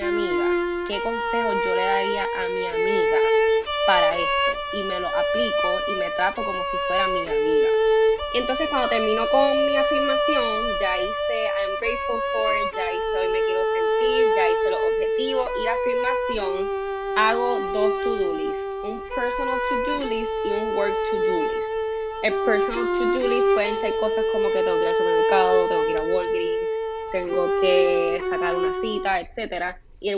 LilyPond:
\new Staff \with { instrumentName = "violin" } { \time 4/4 \tempo 4 = 66 f'4 ais'2 a'4 | d''8 cis''8 d''2 cis''4 | a'4 d''2.~ | d''4 cis''4 a'2~ |
a'4 b'4 g'2~ | g'4 b'4 a'2~ | a'8 g'8 f'8 g'8 a'2~ | a'2 g'4 fis'4 | }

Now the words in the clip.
amiga? ¿Qué consejo yo le daría a mi amiga para esto? Y me lo aplico y me trato como si fuera mi amiga. Y entonces cuando termino con mi afirmación, ya hice I am grateful for, ya hice hoy me quiero sentir, ya hice los objetivos y la afirmación, hago dos to-do list, un personal to-do list y un work to-do list. El personal to-do list pueden ser cosas como que tengo que ir al supermercado, tengo que ir a Walgreens, tengo que sacar una cita, etc. Y el